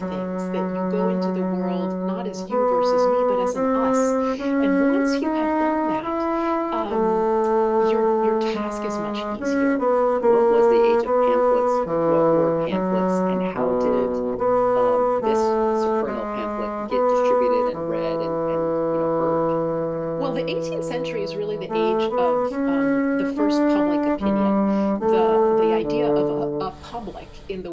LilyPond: \new Staff \with { instrumentName = "bassoon" } { \time 4/4 \tempo 4 = 72 fis2. b4~ | b16 c'4 cis'4 dis'4 e'8.~ | e'16 a2 gis4 cis'8 b16~ | b16 ais4 b4 e4 fis8.~ |
fis16 b,4 b4 a4 gis8.~ | gis16 b4 e2~ e8.~ | e2 a8 b8 cis'4 | d'4 g4 a4 d4 | }